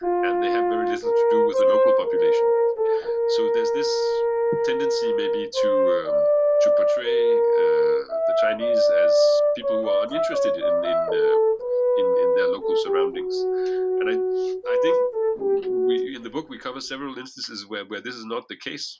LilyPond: \new Staff \with { instrumentName = "horn" } { \time 4/4 \tempo 4 = 119 f'2 ais'4 c''4 | ais'4. a'8 ais'2~ | ais'2. c''4 | d''2 ais'2 |
e''4 d''2 cis''8 d''8 | e''8 cis''8 d''8 e''8 a'4 b'4~ | b'4 a'8 g'8 fis'2~ | fis'4 b'4 a'8 g'8 fis'4 | }